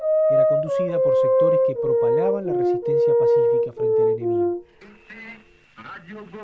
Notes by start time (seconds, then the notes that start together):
0.00 D#5
0.65 C#5
0.87 C5
1.75 A#4
2.44 F4
2.82 A#4
3.76 A4
4.20 F4